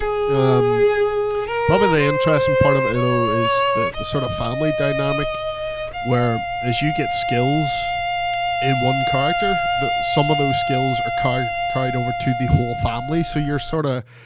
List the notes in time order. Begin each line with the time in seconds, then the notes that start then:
0.00 G#4
1.47 A#4
1.98 C5
2.93 C#5
3.93 D#5
5.92 F5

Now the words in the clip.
Mm. Um, probably the interesting part of it, though, is the, the sort of family dynamic where as you get skills in one character, the, some of those skills are car- carried over to the whole family. So you're sort of